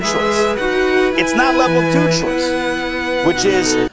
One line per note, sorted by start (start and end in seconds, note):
0.00 0.56 G#3
0.00 0.58 G#4
0.00 3.62 B4
0.00 0.56 E5
0.56 1.12 D#4
0.56 1.12 F#4
0.56 1.12 F#5
1.12 1.66 E4
1.12 3.34 E4
1.12 2.25 G#5
1.66 2.22 E3
2.22 3.33 B3
2.22 3.88 F#5
3.33 3.88 B2
3.33 3.88 D#4
3.63 3.88 A4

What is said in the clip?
choice. It's not level two choice, which is,